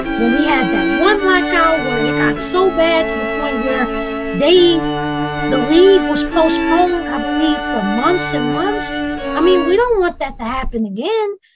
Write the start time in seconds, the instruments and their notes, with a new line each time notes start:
0.00 cello C#4, viola E4, violin A4 G5
1.17 cello D4, viola D4, violin F#5
1.78 cello D3
2.35 cello A3, viola C#4, violin E5
4.54 cello D3, viola D4, violin F#5
5.72 cello D4
6.30 cello C#4, viola E4, violin A5
6.86 viola D4, cello D4, violin F#5
8.04 cello D3
8.62 cello D4
9.17 cello A#3, viola C#4, violin C#5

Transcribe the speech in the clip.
when we had that one lockout where it got so bad to the point where they the league was postponed, I believe, for months and months. I mean, we don't want that to happen again.